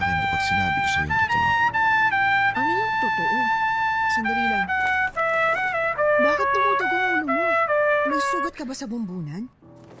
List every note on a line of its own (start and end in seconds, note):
0.00 1.06 G5
1.09 1.28 A5
1.28 1.71 A#5
1.73 2.11 A5
2.11 2.53 G5
2.54 4.23 A5
4.23 4.66 G5
4.67 5.10 F#5
5.15 5.55 E5
5.55 5.73 F#5
5.73 5.94 E5
5.97 6.38 D5
6.38 6.79 C#5
6.79 7.22 F#5
7.27 7.67 E5
7.67 8.09 D5
8.09 8.52 C#5